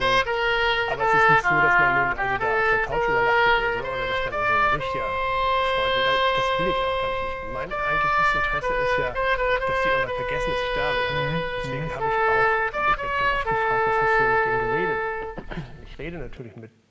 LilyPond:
\new Staff \with { instrumentName = "oboe" } { \time 4/4 \tempo 4 = 125 c''8 ais'4. a'4 f'4~ | f'8 g'8 a'4 ais'2 | c''4 d''4 c''2~ | c''1 |
d''2 b'4 c''8 b'8 | c''4 b'2.~ | b'4 a'4. d''8 cis''4 | a'1 | }